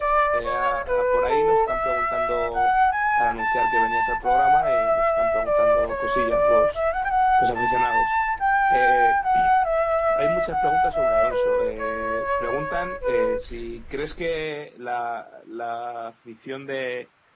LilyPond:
\new Staff \with { instrumentName = "flute" } { \time 4/4 \tempo 4 = 143 d''4 cis''4 b'4 a'4 | e''2 fis''4 gis''4 | a''2 fis''4 e''4~ | e''4 d''4 cis''4 d''4 |
e''8 fis''16 g''16 fis''4 a''2 | g''2 fis''4 e''4~ | e''4 fis''4 e''4 b'4 | cis''2. b'4 | }